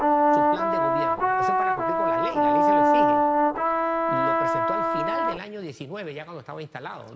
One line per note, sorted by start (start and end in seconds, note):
0.00 0.57 D4
0.57 1.17 E4
1.20 1.78 F#4
1.78 2.34 E4
2.34 3.54 D4
3.56 5.36 E4